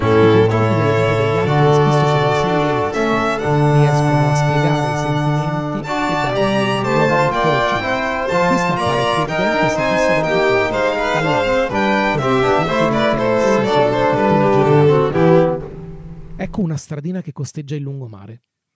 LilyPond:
<<
  \new Staff \with { instrumentName = "violin" } { \time 4/4 \tempo 4 = 123 a'4 cis''2 d''4~ | d''2 e''4 fis''4~ | fis''1 | a''4 ais''4 a''4 g''4~ |
g''4 a''4 ais''4 g''4 | gis''4 g''4 f''2 | g''4 e''4. d''8 c''4 | d''8 c''8 b'4 a'4 g'4 | }
  \new Staff \with { instrumentName = "violin" } { \time 4/4 e'4 a'2.~ | a'1~ | a'1 | d''2 c''4 d''4 |
c''2 d''4 ais'4 | c''4 g'4 c''8 b'8 c''4 | b'4 g'4 c''8 b'8 a'4~ | a'4. g'4 fis'8 e'4 | }
  \new Staff \with { instrumentName = "trombone" } { \time 4/4 cis'4 e'2 fis'4~ | fis'2 cis'4 d'4~ | d'1 | fis'4 g'4. f'4. |
e'4 f'2 dis'4~ | dis'2. d'8 c'8 | d'4 c'8 d'8 e'2 | d'2~ d'8 c'8 b4 | }
  \new Staff \with { instrumentName = "double bass" } { \time 4/4 a,2. d4~ | d4 d'4 a4 d4~ | d1 | d'4 g4 a4 ais4 |
c'4 f4 ais4 dis'8 d'8 | c'4 ais4 gis2 | g4 c'8 b8 a4. g8 | fis4 g4 d4 e4 | }
>>